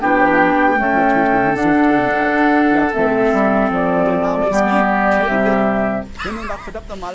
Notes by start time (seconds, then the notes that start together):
0.00 B3 D4 G4 G5
0.77 A3 C#4 A4
1.54 D4 F#5
2.93 A3 C4 E5
3.32 G3
3.69 F3 D5
4.49 G3 B3 G4
5.25 C3 G3 E5